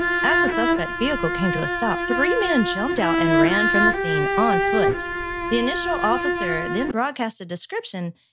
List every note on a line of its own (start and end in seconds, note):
0.00 0.49 F4
0.51 0.76 E4
0.76 2.97 F4
2.99 3.48 E4
3.48 3.93 F4
3.93 4.91 G4
4.92 6.89 F4